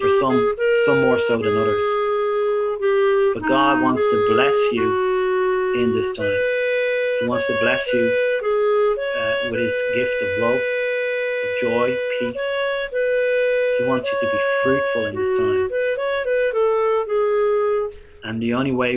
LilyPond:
\new Staff \with { instrumentName = "clarinet" } { \time 4/4 \tempo 4 = 107 g'8 gis'8 ais'4. gis'4.~ | gis'4 g'4 dis'4 gis'4~ | gis'8 fis'2~ fis'8 b'4~ | b'4 cis''4 b'4 gis'4 |
cis''4 b'2.~ | b'2 cis''4 b'4~ | b'4 cis''2 fis'4 | b'8 cis''8 b'8 a'4 gis'4. | }